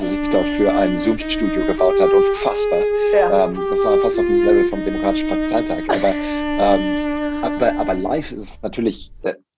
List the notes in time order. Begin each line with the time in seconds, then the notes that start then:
0.00 D4
1.19 D#4
1.77 G4
2.35 G#4
3.55 G4
4.14 F4
4.71 D#4
5.89 D4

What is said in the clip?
er sich dort für ein Zoom-Studio gebaut hat. Unfassbar. Ja. Ähm, das war fast auf dem Level vom Demokratischen Parteitag. Aber, ähm, aber, aber live ist es natürlich äh,